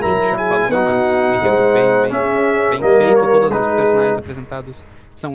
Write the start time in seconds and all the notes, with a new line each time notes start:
0.00 F#3 E4 A#4 A#5
0.36 G#4 G#5
0.67 B3 D#4 F#5
0.74 F#4
1.42 G#3 C5
2.08 C#4 G#4 E5
2.78 G3 A#3 A#4 D#5
3.15 C#5
3.49 G#3 D#4 G#4 B4